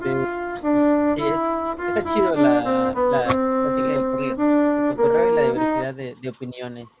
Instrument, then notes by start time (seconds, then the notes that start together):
bassoon
0.00 F4
0.62 D4
1.18 E4
1.77 F4
2.04 E4
2.34 D4
2.64 C4
2.93 B3
3.24 C4
4.37 D4
4.96 A#3
5.54 D#4